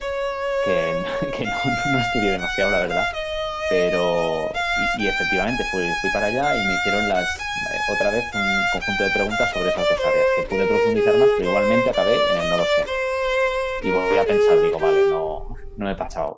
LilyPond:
\new Staff \with { instrumentName = "violin" } { \time 4/4 \tempo 4 = 126 cis''2. f''4~ | f''4 fis''4 f''8 dis''4.~ | dis''4. f''4 g''4 gis''8~ | gis''4. f''4. fis''8 gis''8~ |
gis''4. f''4 g''4 f''8 | dis''8 d''8 c''4 ais'4 gis'4 | c''4 d''4 dis''8 d''8 c''4~ | c''4 ais'4 gis'4 g'4 | }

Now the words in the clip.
que, no, estudié demasiado, la verdad. Pero, y, efectivamente fui, fui, para allá y me hicieron las, eh, otra vez un conjunto de preguntas sobre esas dos áreas, que pude profundizar más, pero igualmente acabé en el no lo sé. Y volví a pensar, digo, vale, no, no he pasado.